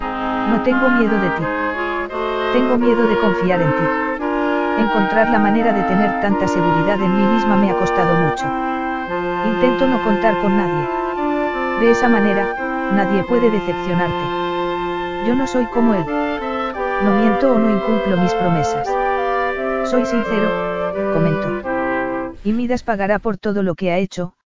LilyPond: <<
  \new Staff \with { instrumentName = "flute" } { \time 4/4 \tempo 4 = 86 gis'4. ais'8 c''8 cis''8 dis''4 | cis''4 c''4 gis''4 g''4 | f''4 ais''4 a''4 g''4~ | g''4 a''2.~ |
a''4 g''2 a''4~ | a''1 | g''8 f''8 e''4 f''4 g''8 f''8 | e''4 d''2 c''4 | }
  \new Staff \with { instrumentName = "oboe" } { \time 4/4 dis'4 f'8 g'8 gis'4 c''4 | ais'4 a'4 ais'2 | a'4 ais'4 c''4 d''4 | c''1 |
d''2 c''2~ | c''2. f''8 e''8 | d''4 c''2 d''4~ | d''8 c''4. b'4 g'4 | }
  \new Staff \with { instrumentName = "clarinet" } { \time 4/4 c'4 cis'4 dis'8 f'8 fis'4 | f'4 dis'4 f'4 dis'4 | c'4 f'2. | e'4 f'2.~ |
f'2 e'4 f'4~ | f'2~ f'8 g'8 a'4 | g'2 a'4 g'4~ | g'8 a'16 ais'16 a'4 g'8. f'16 e'4 | }
  \new Staff \with { instrumentName = "bassoon" } { \time 4/4 gis,4 gis2 a4 | ais4 c'4 d'4 dis'4~ | dis'4 d'4 c'4 ais4 | c'4 f2 f'8 e'8 |
d'8 c'8 ais4 c'4 f4~ | f2 f'8 e'8 d'8 c'8 | b4 c'8 b8 a4 b4 | c'4 f4 g4 c4 | }
>>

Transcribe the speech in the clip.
No tengo miedo de ti. Tengo miedo de confiar en ti. Encontrar la manera de tener tanta seguridad en mí misma me ha costado mucho. Intento no contar con nadie. De esa manera, nadie puede decepcionarte. Yo no soy como él. No miento o no incumplo mis promesas. Soy sincero, comentó. Y Midas pagará por todo lo que ha hecho,